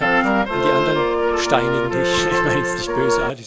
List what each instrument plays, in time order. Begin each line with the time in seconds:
0.00 bassoon F3, clarinet C4, oboe A4, flute F5
0.23 bassoon G3, oboe A#4
0.45 bassoon A3, clarinet F4, oboe C5, flute C5
0.94 bassoon A#3, flute D5
1.20 oboe A#4
1.31 oboe A4
1.43 bassoon A#2, oboe A#4
1.89 bassoon F3, oboe A4, flute C5
2.85 bassoon A#3, oboe A#4, flute C#5